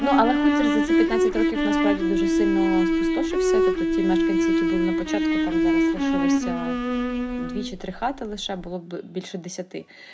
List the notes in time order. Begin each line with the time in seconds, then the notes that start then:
0.00 C#4
0.23 D4
0.87 E4
1.07 F#4
1.34 E4
1.54 D4
1.99 E4
3.30 F#4
3.75 E4
5.05 D#4
5.51 E4
5.97 C#4
6.40 B3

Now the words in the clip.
Ну, Але хутір за ці 15 років насправді дуже сильно спустошився. Тобто ті мешканці, які були на початку, там зараз лишилося дві чи три хати лише, було б більше десяти.